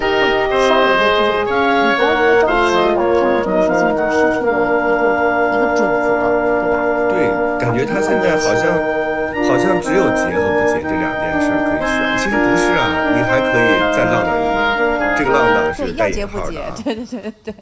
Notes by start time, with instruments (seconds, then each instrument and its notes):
0.00 bassoon D#4, horn G4, oboe A#4, clarinet D#5
0.50 bassoon C4, oboe C5
0.97 bassoon G#3, horn G#4
1.46 bassoon C#4, oboe C#5, clarinet F5
1.97 bassoon A#3, horn A#4, clarinet F#5
2.46 bassoon A3, horn F4, oboe C5, clarinet F5
2.73 clarinet D#5
2.93 bassoon A#3, oboe A#4, clarinet C#5
3.22 bassoon G#3
3.44 bassoon F#3, horn D#4, clarinet D#5
3.67 bassoon F3, clarinet F5
3.94 bassoon D#3, clarinet F#5
4.41 bassoon A#3, horn D4, clarinet F5
7.86 bassoon D#3, horn D#4, clarinet G5
9.32 bassoon D4, horn F4, clarinet A#5
9.82 bassoon C4, horn D#4, clarinet G5
10.30 bassoon A#3, horn D4, clarinet G#5
10.80 horn D#4, bassoon D#4, clarinet G5
11.30 bassoon D4
11.79 bassoon C4, oboe C5, clarinet G#5
12.30 bassoon D4, horn F4, oboe A#4
12.76 horn D#4, bassoon D#4, clarinet G5
13.03 bassoon D4
13.27 bassoon C4, oboe C5
13.52 bassoon A#3
13.77 bassoon G#3, clarinet F5
14.01 bassoon F3
14.25 bassoon A#3, oboe A#4
14.53 bassoon G#3
14.74 bassoon A#3, horn D4
14.98 bassoon G#2, oboe G#4
15.23 bassoon D#3, horn A#3, oboe A#4, clarinet G5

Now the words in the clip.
会稍微的，就是你不要因为着急，然后判断这个事情就失去了一个一个准则，对吧？对嗯，感觉他现在好像好像只有结和不结这两件事儿可以选，其实不是啊，你还可以再浪荡一年。这个浪荡，是带要结不结引号的啊，，对对对对。